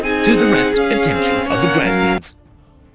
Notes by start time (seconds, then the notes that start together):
0.00 C4 D#4 G#4 G#5
0.36 F#5
0.74 C#4 F5
1.12 C4
1.44 A#3 C#5 F#5
1.80 F#3 A#4 F5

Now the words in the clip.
to the rapt attention of the Grasnians.